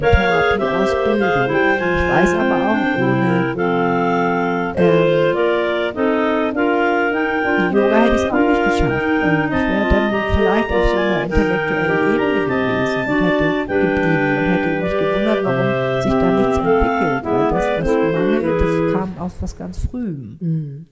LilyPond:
<<
  \new Staff \with { instrumentName = "clarinet" } { \time 4/4 \tempo 4 = 101 f''4 e''4 f''8 g''8 gis''4 | g''2 f''2 | c''4 d''4 dis''4 f''4 | g''4 dis''4 f''4 g''4 |
a''4 ais''4. gis''8 g''4~ | g''8 ais''8 a''2 g''4~ | g''4 d''4 e''2 | f''4 e''8 d''8 c''4 b'4 | }
  \new Staff \with { instrumentName = "clarinet" } { \time 4/4 cis''4 c''2.~ | c''4. ais'8 a'2 | c''4 ais'4 a'4 ais'4~ | ais'4 c''4 ais'2 |
dis''2 d''4 ais'4~ | ais'4 dis''4 d''4 b'4~ | b'2 c''4 g'4 | a'4 e'8 b'8 e'8 fis'8 gis'4 | }
  \new Staff \with { instrumentName = "clarinet" } { \time 4/4 ais'8 gis'8 g'4 gis'8 e'8 f'4~ | f'8 d'8 e'4 c'2 | f'2 dis'4 f'4 | dis'8 f'8 g'4 f'4 dis'4~ |
dis'8 f'8 g'4 f'4 dis'4 | g'2 fis'4 d'4~ | d'4 g'2 c'4~ | c'4 b4 c'8 d'8 e'4 | }
  \new Staff \with { instrumentName = "tuba" } { \time 4/4 ais4 c'8 ais8 gis8 g8 f4 | c'4 c4 f2 | a4 ais4 c'4 d'4 | dis'8 d'8 c'4 d'4 dis'8 d'8 |
c'4 g8 a8 ais4 dis4 | dis'8 d'8 c'4 d'4 g4~ | g2 c4 c'8 b8 | a4 gis4 a4 e4 | }
>>